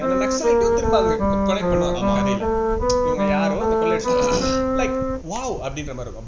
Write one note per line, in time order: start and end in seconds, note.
0.00 0.40 C4
0.42 0.80 A#3
0.80 1.18 A3
1.18 1.58 G3
1.60 1.99 F3
1.99 2.39 G3
2.39 2.79 A3
2.79 3.16 B3
3.16 3.56 G3
3.59 3.99 A3
4.03 4.39 B3
4.39 5.19 C4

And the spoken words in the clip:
அந்த நக்சலைட்டும் திரும்ப அங்க கனெக்ட் பண்ணுவாங்க அந்த. கதையில. இவங்க யாரோ அந்த கொள்ளையடிச்சு லைக் வாவ் அப்படின்ற மாதிரி இருக்கும்.